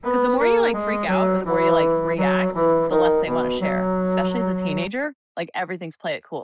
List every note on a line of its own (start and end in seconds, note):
0.03 0.38 B3
0.38 0.72 A#3
0.72 1.07 G#3
1.07 1.43 F#3
1.44 2.16 E3
2.17 2.53 F#3
2.54 2.89 E3
2.89 3.25 D#3
3.25 3.59 B2
3.59 4.86 F#3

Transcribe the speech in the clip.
Because the more you like freak out or the more you like react, the less they want to share, especially as a teenager like everything's play it cool.